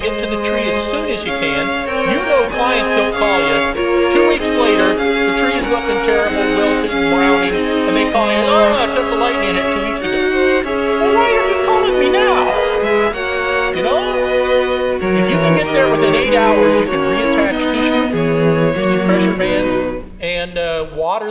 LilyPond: <<
  \new Staff \with { instrumentName = "violin" } { \time 4/4 \tempo 4 = 96 dis''2 f''4 g''4 | gis''4 f''4 cis''4 dis''4 | f''4 fis''2 f''4 | dis''2 e''2 |
fis''4 e''2 dis''4~ | dis''8 e''8 fis''4 dis''2 | cis''4 dis''8 cis''8 b'4 cis''4 | dis''4 cis''2 b'4 | }
  \new Staff \with { instrumentName = "violin" } { \time 4/4 c''2 cis''2 | dis''4 cis''4 ais'4 gis'4~ | gis'4 ais'4 gis'2~ | gis'4 c''4 cis''2~ |
cis''8 c''8 cis''2 b'4~ | b'4 cis''4 b'2 | ais'2 gis'4 fis'8 e'8 | dis'4 gis'4 fis'8 e'8 dis'4 | }
  \new Staff \with { instrumentName = "viola" } { \time 4/4 gis'2. ais'4 | gis'2 f'4 dis'4 | cis'2 dis'4 cis'4 | dis'4 gis'2. |
fis'4 gis'4 fis'2 | gis'4 fis'2.~ | fis'4 g'4 dis'4 cis'4 | b2 ais4 fis4 | }
  \new Staff \with { instrumentName = "cello" } { \time 4/4 gis2 cis'4 c'8 ais8 | c'4 cis'4 ais4 c'4 | cis'4 ais4 c'4 cis'4 | c'4 gis4 cis'2 |
dis'4 cis'4 ais4 b4 | ais8 gis8 ais4 b2 | fis8 e8 dis4 gis4 ais4 | b4 e4 fis4 b,4 | }
>>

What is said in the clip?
get to the tree as soon as you can. You know clients don't call you. Two weeks later, the tree is looking terrible, wilted, browning, and they call you, oh, yeah, I took a lightning hit two weeks ago. Well, why are you calling me now? You know? If you can get there within eight hours, you can reattach tissue using pressure bands and uh, water